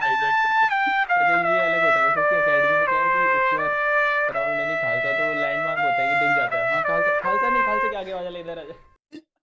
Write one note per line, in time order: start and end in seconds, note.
0.00 0.69 A5
0.69 1.05 G5
1.08 1.43 F5
1.43 2.16 E5
2.16 2.87 D5
2.87 3.58 C5
3.58 4.30 D5
4.33 5.76 E5
5.76 6.48 F5
6.51 6.84 E5
6.84 7.20 D5
7.24 7.96 C5